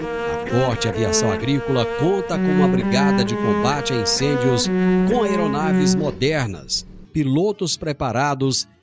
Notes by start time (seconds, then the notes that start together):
0.00 A#3
0.49 C4
0.73 A#3
0.93 A3
1.40 A#3
2.33 F#3
2.82 G3
3.26 G#3
3.72 A#3
4.19 B3
4.64 F#3
5.12 G#3
5.59 F#3